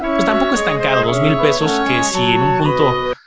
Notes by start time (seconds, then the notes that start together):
0.00 C#4 E4 C#5 E5
0.27 F#4
0.53 G#3 G#4 D#5
0.79 C5
1.06 C#4 C#5 E5
1.37 B3
1.58 A3 C#4 F#5
1.84 G#3 G#5
2.10 F#3 F#4 A5
2.63 B3 D#5 B5
2.90 B4